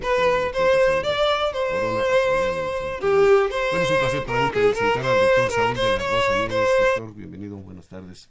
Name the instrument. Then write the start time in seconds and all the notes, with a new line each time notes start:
violin
0.02 B4
0.53 C5
1.03 D5
1.52 C5
3.00 G4
3.50 C5
4.27 A#4
4.53 G#4
4.75 A#4
5.02 C5
5.49 A#4
5.75 C5
5.98 C#5
6.50 C5